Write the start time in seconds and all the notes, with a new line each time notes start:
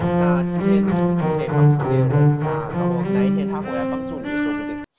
0.00 F3
0.59 G3
0.90 F3
1.20 D#3
1.51 D3
1.83 C3
2.11 D3
2.41 D#3
2.72 F3
3.03 G3
3.63 C4
4.24 D4